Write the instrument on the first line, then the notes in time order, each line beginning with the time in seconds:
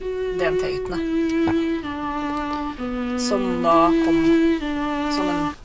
viola
0.00 F#4
0.92 E4
1.82 D4
2.78 B3
3.69 E4
4.60 D4